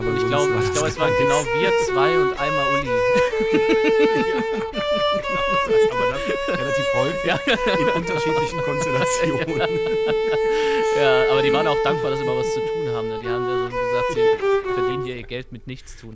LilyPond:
\new Staff \with { instrumentName = "violin" } { \time 4/4 \tempo 4 = 127 fis'2 b'4 ais'4 | fis'4 cis''4 b'4 a'4~ | a'2 d''4 cis''4 | a'8 b'8 cis''2. |
b'4 ais'4 b'2 | a'1~ | a'1 | fis'4 b'4 a'8 g'8 fis'4 | }